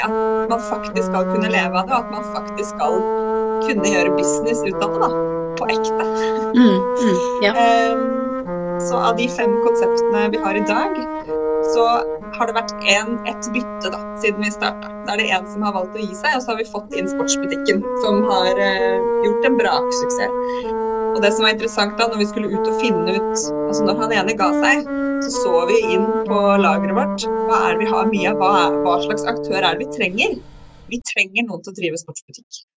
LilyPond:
\new Staff \with { instrumentName = "bassoon" } { \time 4/4 \tempo 4 = 64 a8 gis8 fis4 gis4 a4 | d4 e4 a4 b4 | c'4 f4 ais4 dis'4 | dis4 gis2.~ |
gis2 cis'4 b4 | ais4 b4 a4 gis4 | a4 d4 d'8 cis'8 b8 a8 | g4 a4 d2 | }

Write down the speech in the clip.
at man faktisk skal kunne leve av det, og at man faktisk skal kunne gjøre business ut av det, da. På ekte. Mm, mm, ja. um, så av de fem konseptene vi har i dag, så har det vært en, et bytte da, siden vi starta. Da er det en som har valgt å gi seg, og så har vi fått inn sportsbutikken, som har uh, gjort en braksuksess. Og det som var interessant da, når vi skulle ut og finne ut Altså når han ene ga seg, så så vi inn på lageret vårt. Hva er det vi har mye av? Hva, hva, slags aktør er det vi trenger? Vi trenger noen til å drive sportsbutikk.